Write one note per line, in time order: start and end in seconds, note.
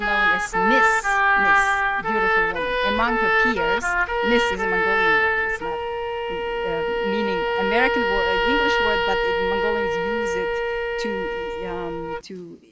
0.00 0.48 G#4
0.52 1.02 A4
1.02 2.03 G4
2.03 2.54 A4
2.54 3.05 B4
3.06 3.55 A4
3.55 3.80 A#4
3.81 4.06 F4
4.07 4.57 A#4
4.57 5.59 A4
5.60 12.21 A#4